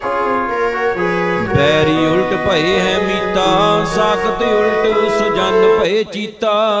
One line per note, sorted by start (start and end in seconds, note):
0.00 0.24 C#4
0.00 0.72 F4
0.00 0.49 G#4
0.00 1.94 C#5
0.24 0.47 C4
0.47 0.94 A#3
0.47 0.97 A#4
0.72 0.96 F#4
0.94 1.43 F3
0.94 1.46 G#4
0.94 1.46 B4
1.46 1.94 F#3
1.46 2.92 F#4
1.46 1.94 A#4
1.94 2.67 B3
1.94 3.89 B4
1.94 3.41 D#5
2.70 2.94 A#3
2.92 3.18 G#3
2.92 3.90 G#4
3.18 3.41 F#3
3.41 3.90 E3
3.41 4.39 C#5
3.90 4.39 F#3
3.90 4.88 F#4
3.90 4.39 A#4
4.39 4.63 B3
4.39 5.37 B4
4.39 4.88 D#5
4.63 4.87 A3
4.89 5.38 G#3
4.89 5.85 E4
4.89 5.36 E5
5.36 5.85 A3
5.36 5.85 A4
5.36 5.85 C5